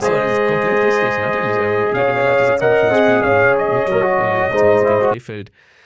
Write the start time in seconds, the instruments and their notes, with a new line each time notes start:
0.00 tuba G#3, trombone G#4, horn C5, trumpet D#5
1.93 tuba C#4, horn C#5, trumpet F5
2.59 trombone A#4, horn D#5, trumpet F#5
2.88 tuba C4, trombone G#4
3.22 tuba C#4, horn C#5, trumpet F5
3.58 trumpet D#5
3.85 tuba F#3, trombone A#4
4.02 trombone F#4
4.51 tuba G#3, trombone D#4, horn C5
4.83 trombone E4
5.00 trombone F#4